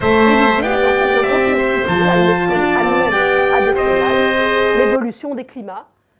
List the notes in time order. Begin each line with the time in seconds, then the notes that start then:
0.00 A3 A4 C5 E5
0.61 B3 G4 D5 G5
1.22 C4 E5
1.57 C5
1.87 F3 F4 A5
2.49 D4 D5
2.82 C4
3.10 B3 G4 G5
3.74 C4 C5 D#5
4.36 G#4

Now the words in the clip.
Et l'idée est en fait de reconstituer à une échelle annuelle à décennale l'évolution des climats